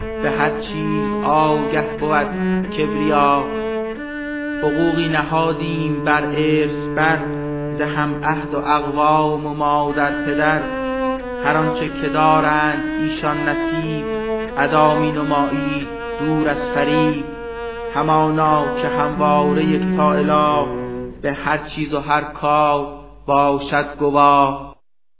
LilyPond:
\new Staff \with { instrumentName = "cello" } { \time 4/4 \tempo 4 = 91 a4 gis4 a4 gis8 fis8 | gis4 a4 d'2 | d1~ | d2. d'4 |
c'4 b4 cis'4 dis'4 | e'4 a4 b4 cis'4 | ais4 b4 ais2 | b4 fis2 b,4 | }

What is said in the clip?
به هر چیز آگه بود کبریا. حقوقی نهادیم بر ارث بر ز هم عهد و اقوام و مادر پدر هر آنچه که دارند ایشان نصیب ادا می نمایید دور از فریب. همانا که همواره یک تا اله به هر چیز و هر کار باشد گواه.